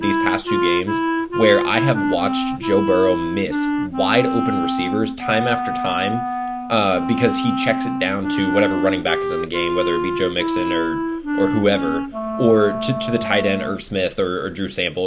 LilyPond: \new Staff \with { instrumentName = "clarinet" } { \time 4/4 \tempo 4 = 139 e'4 f'4 e'4 f'4 | e'8 d'8 c'4 e'2 | d'4 c'2. | b1 |
c'2. d'4~ | d'4 g'4 f'2 | e'2 d'4 cis'4 | a1 | }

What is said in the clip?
these past two games where I have watched Joe Burrow miss wide open receivers time after time uh, because he checks it down to whatever running back is in the game, whether it be Joe Mixon or or whoever, or to, to the tight end Irv Smith or, or Drew Sample